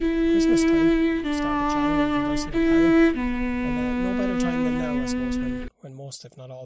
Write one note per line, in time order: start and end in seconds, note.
0.01 1.23 E4
1.23 2.50 D4
2.53 3.14 E4
3.14 5.67 B3